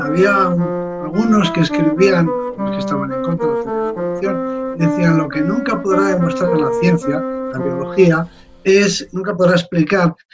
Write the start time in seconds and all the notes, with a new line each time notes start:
0.00 C4
0.56 F3
1.12 F4
1.40 E4
1.68 D4
1.95 C4
2.23 B3
2.57 G3
3.07 C4
3.38 A#3
3.64 A3
3.95 F3
4.22 C4
4.78 D4
5.30 C#4
5.90 D4
6.18 C4
6.45 A#3
7.00 C4
7.56 F3